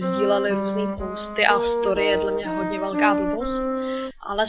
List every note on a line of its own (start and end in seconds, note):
0.00 0.48 C4
0.48 0.96 G3
0.98 1.46 G#3
1.46 1.93 A#3
1.93 2.41 D#3
2.43 2.92 D#4
2.92 3.38 D4
3.38 4.11 C4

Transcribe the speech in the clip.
sdíleli různé posty a story je dle mě hodně velká blbost. Ale